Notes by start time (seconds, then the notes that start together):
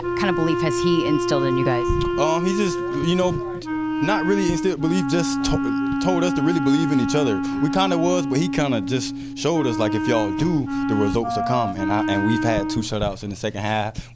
0.00 F4
3.62 D#4
4.75 C#4
9.51 D#4
10.62 C#4
11.18 A#3
11.74 D#4